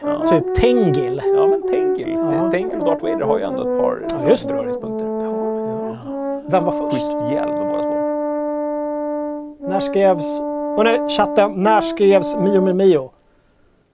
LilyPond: \new Staff \with { instrumentName = "horn" } { \time 4/4 \tempo 4 = 150 d'8 e'8 fis'2 g'4 | fis'4 e'4. fis'16 e'16 d'8 e'8 | a8 d'16 c'16 b4 e'8 d'8 cis'8 b8 | a2. cis'4 |
d'1~ | d'1 | cis'4 d'2.~ | d'4 e'4 d'2 | }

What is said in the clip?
Ja. Typ Tengil. Ja, men Tengil. Ja. Tengil och Darth Vader har ju ändå ett par liksom, just det. beröringspunkter. Ja, ja. Vem var först? Schysst hjälm med båda två. När skrevs... Nej, chatten, när skrevs Mio Mio Mio?